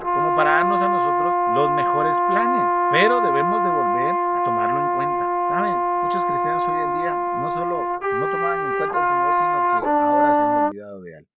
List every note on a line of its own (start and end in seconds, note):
0.00 8.01 F4
8.01 8.91 G4
8.92 9.82 F4
9.84 10.72 D4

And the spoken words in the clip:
como para darnos a nosotros los mejores planes, pero debemos de volver a tomarlo en cuenta. ¿Saben? Muchos cristianos hoy en día no solo no tomaban en cuenta al Señor, sino que ahora se han olvidado de Él.